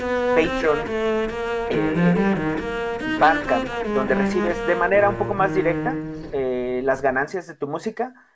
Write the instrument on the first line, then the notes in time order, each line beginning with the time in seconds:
cello
0.00 B3
0.45 C4
0.64 A#3
0.86 A3
1.29 A#3
1.74 D#3
1.95 F3
2.16 G3
2.36 D#3
2.58 A#3
3.00 D#4
3.23 D4
3.45 C4
3.66 A#3
3.85 G#3
4.11 G3
4.32 G#3
4.50 A#3
4.96 A#2
5.36 D#3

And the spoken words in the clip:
Patreon, eh, Bandcamp, donde recibes de manera un poco más directa las ganancias de tu música,